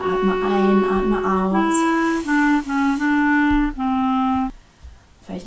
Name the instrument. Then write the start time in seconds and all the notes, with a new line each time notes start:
clarinet
0.00 F#4
1.50 E4
2.24 D4
2.65 C#4
2.97 D4
3.75 C4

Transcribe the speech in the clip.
atme ein, atme aus. Vielleicht